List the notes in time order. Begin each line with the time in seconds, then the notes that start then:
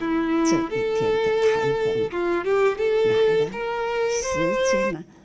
0.00 E4
0.70 A4
2.11 F4
2.44 G4
2.77 A4
3.52 A#4
4.22 C5